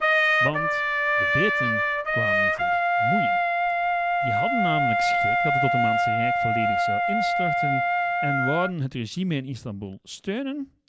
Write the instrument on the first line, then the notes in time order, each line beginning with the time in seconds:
trumpet
0.00 D#5
0.54 D5
2.05 D#5
2.58 F5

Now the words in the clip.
Want de Britten kwamen zich moeien. Die hadden namelijk schrik dat het Ottomaanse Rijk volledig zou instorten en wouden het regime in Istanbul steunen